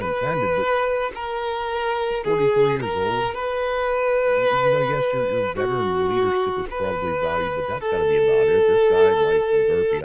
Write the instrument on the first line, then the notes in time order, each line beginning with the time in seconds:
violin
0.00 B4
1.15 A#4
2.24 G#4
2.81 A#4
3.34 B4
5.55 F#4
6.70 B4
7.80 A4